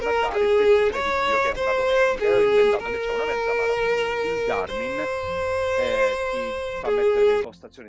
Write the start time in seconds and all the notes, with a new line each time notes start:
0.00 A#4
0.33 G#4
0.92 C#5
1.55 C5
2.19 G#4
2.79 A#4
4.68 C5
6.85 G#4